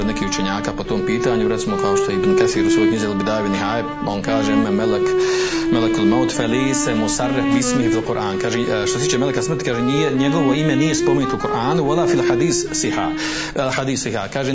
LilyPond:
\new Staff \with { instrumentName = "viola" } { \time 4/4 \tempo 4 = 142 d'2 fis'2 | g'4 fis'4 e'4 d'4~ | d'2 cis'4 fis'4~ | fis'4 e'2 d'4~ |
d'4 cis'4 b8 e'8 fis'4~ | fis'2. gis'4 | cis'4 dis'4 f'8 g'8 gis'8 fis'8 | f'2 dis'2 | }